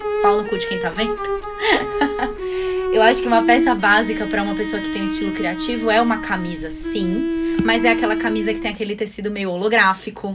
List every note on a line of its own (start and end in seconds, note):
0.00 0.45 G#4
0.45 0.92 A#4
0.96 1.17 G#4
1.17 1.40 G4
1.42 2.36 G#4
2.38 3.31 F#4
3.31 3.78 E4
3.78 6.83 D#4
6.83 8.72 E4